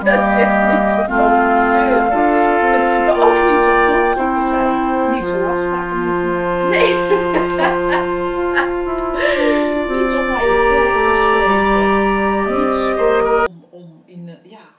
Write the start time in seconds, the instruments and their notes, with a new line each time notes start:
0.00 bassoon G3, oboe G4, flute D#5
0.06 clarinet A#3
1.07 bassoon A3, clarinet C4, oboe F4, flute F5
2.09 bassoon D4, clarinet F4, oboe A4
2.60 bassoon C4
3.13 bassoon A#3, oboe D5, flute G5
4.16 bassoon C4, clarinet E4, oboe C5
5.19 bassoon F3, clarinet F4, flute A5
8.32 bassoon F4
8.85 bassoon E4
9.34 bassoon D4, oboe D5
9.87 bassoon C4
10.38 bassoon A#3, clarinet G4, flute A#5
10.93 bassoon A3
11.44 bassoon G3
12.45 bassoon C4, flute D#5
12.97 bassoon A#3, oboe C5
13.24 oboe A#4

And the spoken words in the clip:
zegt, niets om over te zeuren. maar ook niets om trots op te zijn. Niet zo afspraken mee te maken. Nee. Niets om naar je werk te slepen. Niets om, om, om in, ja,